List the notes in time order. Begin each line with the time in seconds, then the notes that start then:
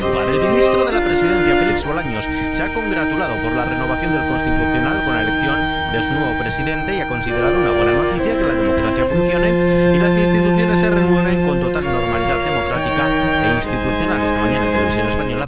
0.00 C4 G4 C5 D#5
0.89 D4 F4 A#4 F5
1.83 D#4 G5
3.64 D#3
7.26 A#3 F4 D5
8.16 C4 E4 C5
9.08 F3 F4 A5
11.81 A#3 C#5 F5
12.73 D#3 D#4 G5
13.62 G#3 C5 G#5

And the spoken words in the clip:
lugar. El ministro de la presidencia, Félix Bolaños, se ha congratulado por la renovación del Constitucional con la elección de su nuevo presidente y ha considerado una buena noticia que la democracia funcione y las instituciones se renueven con total normalidad democrática e institucional. Esta mañana en Televisión Española